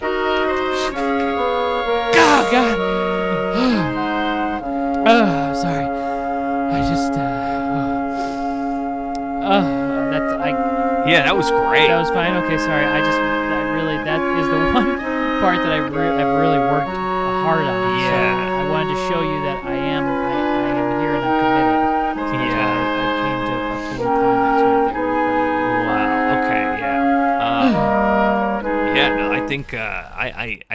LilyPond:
<<
  \new Staff \with { instrumentName = "flute" } { \time 4/4 \tempo 4 = 65 dis''4 f''2 dis''4 | gis''16 fis''8. f''2.~ | f''2~ f''8. dis''8 f''8.~ | f''16 g''4 gis''2~ gis''8.~ |
gis''4~ gis''16 f''4 ais''4.~ ais''16~ | ais''4~ ais''16 gis''4.~ gis''16 g''4 | gis''2 g''4 gis''4 | fis''4 f''4 dis''8. cis''16 b'4 | }
  \new Staff \with { instrumentName = "oboe" } { \time 4/4 ais'8 c''8 cis''2. | c''4 gis'2.~ | gis'1~ | gis'16 ais'4 c''2 cis''8.~ |
cis''16 dis''4 cis''2~ cis''8.~ | cis''4.~ cis''16 b'8. ais'4. | c''2 ais'4 gis'4~ | gis'2 ais'4 gis'4 | }
  \new Staff \with { instrumentName = "clarinet" } { \time 4/4 fis'4 gis'4 ais'2 | dis'4 cis'2.~ | cis'1~ | cis'4~ cis'16 dis'2 f'8.~ |
f'16 dis'4 gis'4 fis'4.~ fis'16~ | fis'4~ fis'16 f'4.~ f'16 dis'4~ | dis'2 cis'4 dis'4~ | dis'4 cis'4 ais4 dis'4 | }
  \new Staff \with { instrumentName = "bassoon" } { \time 4/4 dis'4 cis'8 b8 ais8 gis8 fis4 | gis4 cis2.~ | cis2~ cis16 cis'4 c'8.~ | c'16 ais4 gis2 cis'8.~ |
cis'16 c'4 cis'4 fis4.~ fis16~ | fis4~ fis16 cis'8. d'4 dis'4 | gis2 ais4 b4 | c'4 cis'4 g4 gis4 | }
>>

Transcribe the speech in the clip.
it. Touch it. touch it. Oh God. oh, sorry. I just. Uh, oh. Oh, that's I. Yeah, that was great. That was fine. Okay, sorry. I just I really that is the one part that I re- I've really worked uh, hard on. Yeah. So I wanted to show you that I am I I am here and I'm committed. So that's Yeah. why I, I came to a full climax right there in front of you. Wow. Okay. Yeah. Um, yeah. No, I think uh, I, I